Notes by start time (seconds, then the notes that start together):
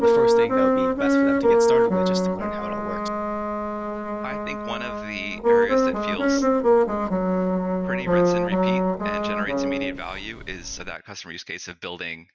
0.00 A#3
0.48 C4
0.96 C#4
1.42 A#3
1.89 F#3
2.39 G#3
5.42 A#3
5.68 C4
5.92 G#3
6.17 C#4
6.40 C4
6.62 A#3
6.86 G#3
7.09 F#3
8.05 F3
8.50 F#3
8.98 G#3
9.45 C#3